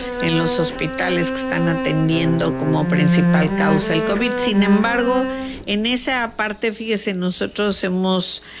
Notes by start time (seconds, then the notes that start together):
0.00 B3
0.74 C4
2.10 C3
2.78 F3
3.47 G3
3.81 A3
4.18 B3
4.52 G3
4.83 C4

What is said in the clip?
en los hospitales que están atendiendo como principal causa el COVID. Sin embargo, en esa parte, fíjese, nosotros hemos